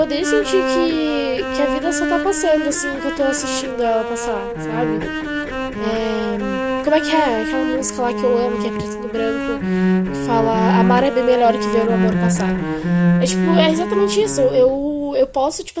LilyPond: \new Staff \with { instrumentName = "cello" } { \time 4/4 \tempo 4 = 131 dis'8 d'8 c'4 ais4 c'4 | d'4 dis'4 f'8 e'8 d'8 c'8 | ais2 dis4 dis'8 d'8 | c'8 gis8 ais4 c'4 d'4 |
dis'4 gis2. | cis'4 fis4 cis4 fis4 | ais4 gis4 fis8 f8 fis8 dis8 | f4 fis4 gis4 cis4 | }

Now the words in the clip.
odeio sentir que, que a vida só tá passando, assim, que eu tô assistindo ela passar, sabe? É... Como é que é? Aquela música lá que eu amo, que é preto no branco, que fala amar é bem melhor que ver o amor passar. É tipo, é exatamente isso. Eu, eu posso, tipo